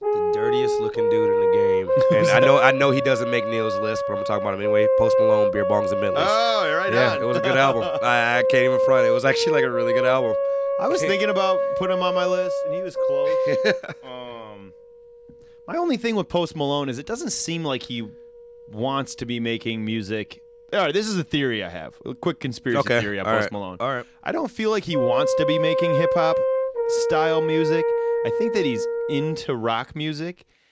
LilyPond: \new Staff \with { instrumentName = "horn" } { \time 4/4 \tempo 4 = 65 gis'4 ais'4 c''4 cis''4~ | cis''4 c''4 cis''2~ | cis''4 c''4 ais'8 c''8 cis''4~ | cis''2 c''4 ais'4~ |
ais'1~ | ais'1~ | ais'2. c''4~ | c''4 ais'2. | }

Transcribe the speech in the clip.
The dirtiest looking dude in the game, and I know I know he doesn't make Neil's list, but I'm gonna talk about him anyway. Post Malone, Beer Bongs and Bentleys. Oh, right yeah, on. it was a good album. I, I can't even front. it. It was actually like a really good album. I was thinking about putting him on my list, and he was close. um, my only thing with Post Malone is it doesn't seem like he wants to be making music. All right, this is a theory I have. A quick conspiracy Okay, theory on all Post right, Malone. all right. I don't feel like he wants to be making hip hop style music. I think that he's into rock music,